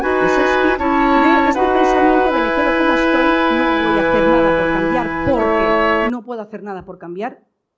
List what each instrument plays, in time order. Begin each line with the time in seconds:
0.00 bassoon D#4, clarinet F#4, oboe B4, flute G#5
0.78 bassoon C#4, clarinet E4, oboe C#5, flute A5
1.54 bassoon D#4, clarinet F#4, oboe B4, flute F#5
2.29 bassoon E4, clarinet E4, flute G#5
3.82 bassoon E3
5.34 bassoon A3, oboe C#5, flute E5